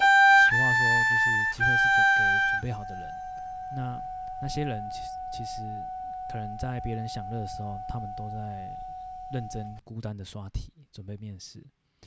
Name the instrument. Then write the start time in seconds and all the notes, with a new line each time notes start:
clarinet
0.00 G5
0.50 A5
1.59 G5
2.60 F#5